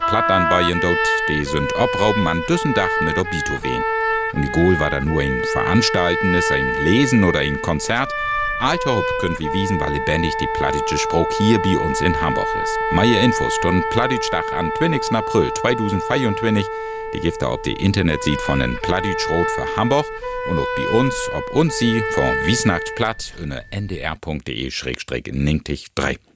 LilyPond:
\new Staff \with { instrumentName = "oboe" } { \time 4/4 \tempo 4 = 83 e'4 a'4 b'4. a'8~ | a'8 gis'8 a'4 gis'4 a'4~ | a'2. d''4 | b'4 a'2.~ |
a'1~ | a'1~ | a'4 b'4 a'2 | b'2 a'2 | }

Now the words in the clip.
Platt anbeiien dort, die sind obrauben an düssen Dach mit Obito wehen. Und Goal war da nur ein Veranstaltenes, ein Lesen oder ein Konzert. Alter Hopp könnt wie wiesen, weil lebendig die plattische Spruch hier bei uns in Hamburg ist. Meine Infos stund Plattitschdach an 20. April 2024 die Gifter ob die Internetseite von den Plattitschrot für Hamburg und auch bei uns, ob uns sie von Wiesnachtplatt unter ndr.de-93.